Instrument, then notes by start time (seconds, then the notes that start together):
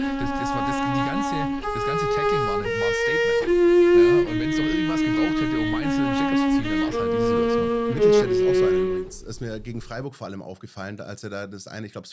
viola
0.00 C#4
1.62 G#4
2.65 A#4
3.46 F4
4.26 D#4
5.81 C#4
6.64 D#4
6.92 A#3
7.97 G#3
8.24 F#3